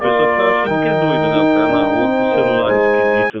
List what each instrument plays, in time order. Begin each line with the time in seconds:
0.00 tuba A#3, trombone F4, horn A#4, trumpet D5
0.66 tuba D#3, trombone D#4, trumpet G5
1.31 tuba D#4
1.68 tuba D4
1.98 tuba C4, horn C5
2.31 tuba A#3
2.67 tuba G#3, trumpet G#5